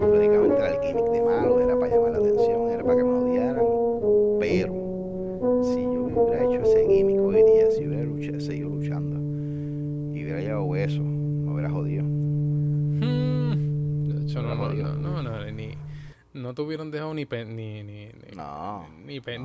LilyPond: \new Staff \with { instrumentName = "tuba" } { \time 4/4 \tempo 4 = 127 gis4 cis'4 ais4 b4 | ais8 gis8 ais4 b4. ais8~ | ais8 gis4 fis2 b8~ | b4 ais8 b8 a8 g4 a8~ |
a8 d2.~ d8~ | d1~ | d1~ | d1 | }